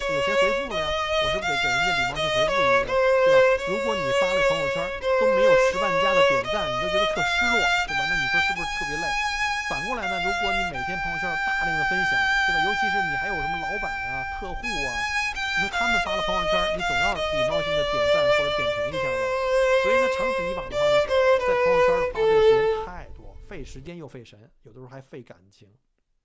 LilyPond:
\new Staff \with { instrumentName = "violin" } { \time 4/4 \tempo 4 = 84 cis''4 dis''4 f''4 dis''8 cis''8 | c''4 cis''2 c''4 | cis''4 dis''4 f''4 g''4 | gis''2 f''4 g''4~ |
g''1~ | g''8 gis''4 g''8 f''8 dis''4 f''8 | dis''8 d''2 c''4.~ | c''4 d''8 c''8 b'4 a'4 | }